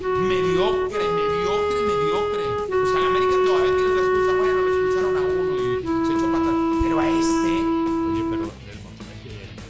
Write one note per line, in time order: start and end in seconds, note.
0.00 0.90 F#4
0.90 2.68 G#4
2.68 5.81 F#4
5.82 8.49 E4